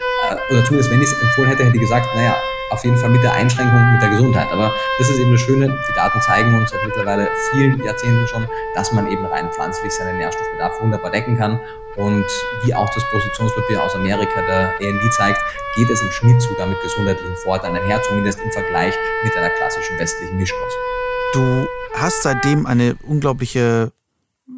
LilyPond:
\new Staff \with { instrumentName = "oboe" } { \time 4/4 \tempo 4 = 85 b'8 c''8 d''4. c''4. | b'4 g'4 c''2 | d''4. c''16 b'16 a'4 b'4 | a'1~ |
a'4 b'4 cis''4 b'4 | a'4 d''4 cis''4 ais'4~ | ais'4 b'4 a'2~ | a'4 b'2 a'8 g'8 | }